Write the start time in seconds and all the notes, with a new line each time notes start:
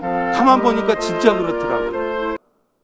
0.00 F3 C4 A4 F5
0.47 G3 G4 A#4 D#5
0.93 A3 F4 C5
1.42 A#3 A#4 D5
1.91 A3 C5
2.16 E4